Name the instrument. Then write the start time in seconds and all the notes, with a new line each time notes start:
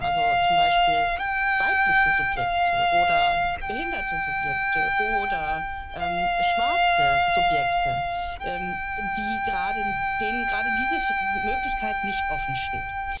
violin
0.00 F5
1.18 G5
2.36 F5
3.61 G5
5.99 F5
8.38 G5